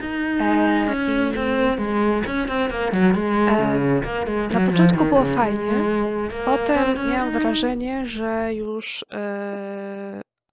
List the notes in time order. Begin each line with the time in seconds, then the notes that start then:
0.00 D#4
0.87 C#4
1.36 C4
1.77 G#3
2.26 C#4
2.48 C4
2.70 A#3
2.92 F#3
3.14 G#3
3.58 C#3
4.04 A#3
4.26 G#3
4.52 F#3
4.71 F3
4.94 D#3
5.18 C#3
5.40 G#3
6.30 A#3
6.74 C4
6.96 C#4
7.20 D#4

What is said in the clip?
E, I e, na początku było fajnie. Potem miałam wrażenie, że już e,